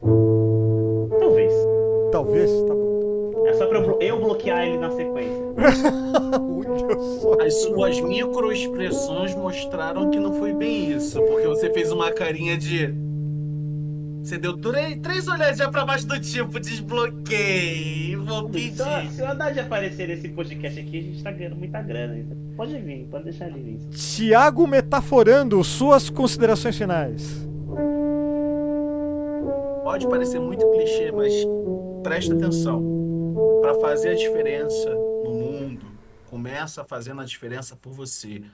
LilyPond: \new Staff \with { instrumentName = "tuba" } { \time 4/4 \tempo 4 = 54 a,4 a4 gis4 a4 | b4 c'4 b8 a8 b4 | cis'4 d'4 a4 d4~ | d1~ |
d1~ | d1~ | d4 d'4. cis'8 b8 a8 | gis8 fis8 e4 a2 | }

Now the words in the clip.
Talvez. Talvez? Tá bom então. É só pra eu, então. blo- eu bloquear ele na sequência. Olha só. As suas microexpressões mostraram que não foi bem isso, porque você fez uma carinha de. Você deu três, três olhadinhas pra baixo do tipo, desbloqueei, vou pedir. Então, se o Haddad aparecer nesse podcast aqui, a gente tá ganhando muita grana. Então pode vir, pode deixar ele vir. Tiago Metaforando, suas considerações finais. Pode parecer muito clichê, mas presta atenção. Para fazer a diferença no mundo, começa fazendo a diferença por você.